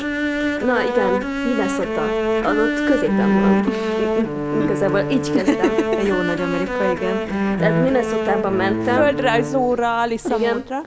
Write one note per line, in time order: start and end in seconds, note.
0.00 0.61 D4
0.61 1.21 B3
1.21 1.82 C#4
1.83 2.44 A3
2.45 3.05 D4
3.06 3.64 G3
3.64 4.25 A3
4.25 5.44 D3
5.44 6.05 A3
6.09 6.38 D4
6.38 6.66 C#4
6.66 6.97 B3
6.98 7.28 A3
7.30 7.58 G3
7.58 7.88 E3
7.88 8.47 A3
8.47 9.08 A2
9.09 9.69 D3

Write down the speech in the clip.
Uh-huh. Na igen, Minnesota. Az ott középen van. Igazából így kezdtem. Jó nagy Amerika, igen. Tehát Minnesota-ban mentem. Földrajzóra, Lisszamódra.